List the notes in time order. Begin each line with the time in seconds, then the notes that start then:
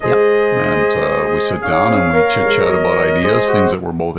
0.00 G#3 G#4 C5 D#5
1.61 C#4 C#5 F5
1.87 C4
2.12 A#3 A#4
2.44 G#3
2.65 F#3 D#5
3.22 G#3 G#4 C5
3.47 F#4